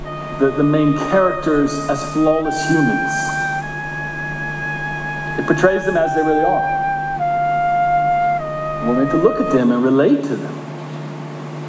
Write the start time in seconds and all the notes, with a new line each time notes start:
0.03 D#5
2.43 G5
3.61 G#5
6.01 G5
7.18 F5
8.38 D#5